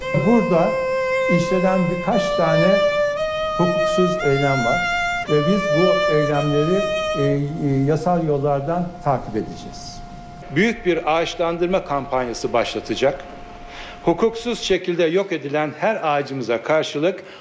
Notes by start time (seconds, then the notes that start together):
0.00 C5
2.11 D5
3.16 D#5
4.19 F5
5.27 D5
6.33 D#5
7.36 F5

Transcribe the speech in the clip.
Burada işlenen birkaç tane hukuksuz eylem var ve biz bu eylemleri e, e, yasal yollardan takip edeceğiz. Büyük bir ağaçlandırma kampanyası başlatacak. Hukuksuz şekilde yok edilen her ağacımıza karşılık